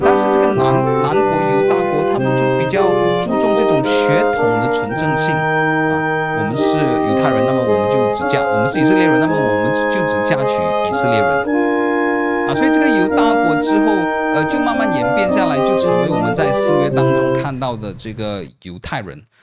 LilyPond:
<<
  \new Staff \with { instrumentName = "clarinet" } { \time 4/4 \tempo 4 = 110 g'4. a'8 b'2 | c''4 d''4 dis''4 f''4~ | f''4 g''2. | dis''2. f''4 |
g''4 gis''2 dis''4 | f''4 gis''2 g''4 | f''4 g''2~ g''8 f''8 | dis''4 d''8 dis''16 f''16 d''4 c''4 | }
  \new Staff \with { instrumentName = "horn" } { \time 4/4 d'4 e'8 fis'8 g'2~ | g'4 gis'4 g'4 c''4 | ais'1~ | ais'4 c''2 cis''8 c''8 |
ais'4 c''2. | cis''4 ais'2.~ | ais'2. d''4~ | d''8 c''4 b'16 a'16 b'4 g'4 | }
  \new Staff \with { instrumentName = "saxophone" } { \time 4/4 b4 c'4 d'4 f'4 | dis'4 f'4 dis'2 | d'4 dis'2. | g'2 gis'2 |
dis'2. gis'4~ | gis'4 f'2 dis'4 | ais4 dis'2 d'4 | dis'8 g'8 gis'8 d'8 g'8 f'8 e'4 | }
  \new Staff \with { instrumentName = "tuba" } { \time 4/4 g4 c4 g2 | c4 g8 f8 c'8 ais8 gis4 | ais4 dis2. | dis'4 c'4 gis4 cis'4 |
dis'4 gis2. | cis'4 d'2 dis'4 | d'4 dis'4. d'8 c'8 b8 | c'4 f4 g4 c4 | }
>>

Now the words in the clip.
但是这个南南国犹大国，他们就比较注重这种血统的纯正性。啊，我们是犹太人，那么我们就只嫁；我们是以色列人，那么我们就只嫁娶以色列人。啊，所以这个犹大国之后，呃，就慢慢演变下来，就成为我们在新约当中看到的这个犹太人。